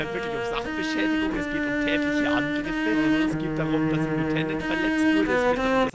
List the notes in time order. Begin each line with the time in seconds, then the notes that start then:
0.00 A#3
0.64 D#4
1.35 D4
2.64 D#4
3.31 D#3
4.59 D#4
5.26 B3
5.56 C4